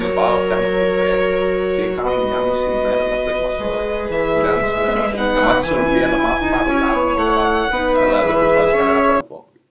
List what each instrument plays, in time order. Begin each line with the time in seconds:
0.00 bassoon F#3, viola F#4 A#4, violin C#5
2.01 bassoon B3, viola B4, violin D#5
3.59 bassoon G#3, viola G#4
4.09 bassoon E3, violin E5
4.60 bassoon G#3
5.13 bassoon B3, viola D#4, violin F#5
5.62 bassoon E3, viola E4, violin G#5
6.17 bassoon E4
6.40 bassoon D#4
6.66 bassoon C#4, viola C#5
6.92 bassoon B3
7.16 bassoon A3, violin F#5
7.70 bassoon B3, viola D#4 B4
7.94 violin E5
8.19 bassoon E3, viola G#4
8.73 bassoon C#4, viola C#5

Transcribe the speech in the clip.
Πάω, φτιάχνω το deck και είχα μια μισή μέρα να προετοιμαστώ. Μαλάκα. Μια μισή μέρα. Τρελό. Να μάθω ισορροπία, να μάθω να ρολάρω, να μάθω πάντα. Καλά, δεν προσπάθησα κανένα κόλπο.